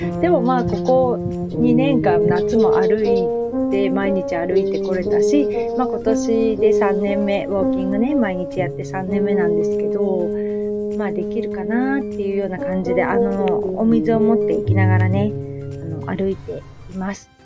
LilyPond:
\new Staff \with { instrumentName = "tuba" } { \time 4/4 \tempo 4 = 119 f2. dis4 | gis4 a4 ais4 c'4 | cis'4 g4 gis4 ais4 | c'4 gis4 cis'4 c'4 |
cis'4 cis4 gis2~ | gis1~ | gis4 cis'8 b8 ais8 gis8 fis8 dis8 | gis4 gis,4 cis2 | }